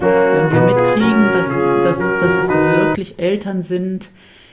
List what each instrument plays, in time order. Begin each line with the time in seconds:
0.00 tuba F#3, trombone A#3, horn C#4, trumpet F#4
0.50 tuba B2, trombone B3, horn D#4
0.75 horn F4, trumpet G#4
0.99 tuba F#3, trombone C#4, horn F#4, trumpet A#4
1.46 tuba C#3, horn F4, trumpet G#4
1.96 tuba F#3, horn F#4, trumpet A#4
2.23 tuba F3
2.48 tuba D#3, trombone D#4, trumpet B4